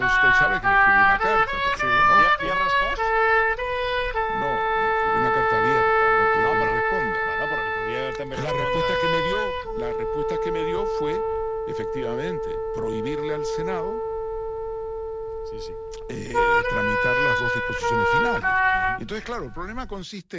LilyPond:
\new Staff \with { instrumentName = "oboe" } { \time 4/4 \tempo 4 = 101 fis'4 g'4 a'8 cis''8 d''4 | cis''4 a'4 b'4 a'4~ | a'1~ | a'2~ a'16 b'4.~ b'16~ |
b'16 a'2.~ a'8.~ | a'1~ | a'2.~ a'8 ais'8 | b'2 ais'4 fis'4 | }